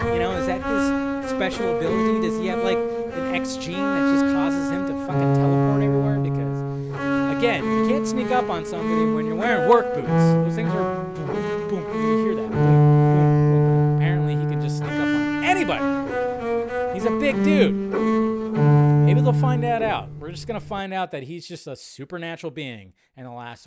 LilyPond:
\new Staff \with { instrumentName = "double bass" } { \time 4/4 \tempo 4 = 97 ais8 c'8 cis'4 c'8 ais8 a4 | ais4 c'4 cis'2~ | cis'16 cis2. cis'8.~ | cis'16 a4 gis4 a4 b8.~ |
b16 e4 fis4 gis4 a8.~ | a16 d2.~ d8. | d'4. cis'8 b8 ais8 b8 a8 | g4 a4 d2 | }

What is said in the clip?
You know, is that his special ability? Does he have like an X gene that just causes him to fucking teleport everywhere? Because again, you can't sneak up on somebody when you're wearing work boots. Those things are boom, boom. You hear that boom, boom, boom. But apparently, he can just sneak up on anybody. He's a big dude. Maybe they'll find that out. We're just going to find out that he's just a supernatural being in the last